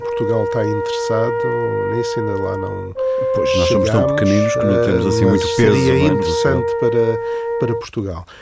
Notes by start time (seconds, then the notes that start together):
0.00 A#4
2.95 C5
3.93 D5
4.90 A#4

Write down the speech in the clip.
Portugal está interessado nisso, ainda lá não. Pois, nós chegamos, somos tão pequeninos que não temos assim muito peso. Seria é, interessante para, para Portugal.